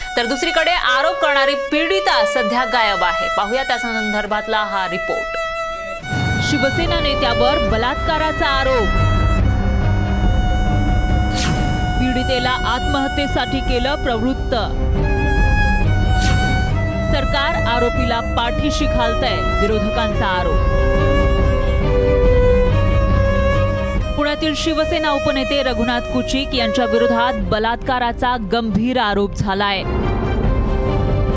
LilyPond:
\new Staff \with { instrumentName = "violin" } { \time 4/4 \tempo 4 = 70 fis''4 cis''4 d''4 e''4 | fis''4 e''2 fis''4 | d''4 e''2 fis''4~ | fis''1~ |
fis''4. gis''4 fis''4 e''8~ | e''4. dis''4 e''8 dis''8 cis''8~ | cis''4. b'4 cis''4. | dis''2. cis''4 | }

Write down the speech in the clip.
तर दुसरीकडे आरोप करणारी पीडिता सध्या गायब आहे. पाहूया त्या संदर्भातला हा रिपोर्ट. शिवसेना नेत्यावर बलात्काराचा आरोप. पीडितेला आत्महत्येसाठी केलं प्रवृत्त. सरकार आरोपीला पाठीशी घालतंय विरोधकांचा आरोप. पुण्यातील शिवसेना उपनेते रघुनाथ कुचिक यांच्या विरोधात बलात्काराचा गंभीर आरोप झालाय.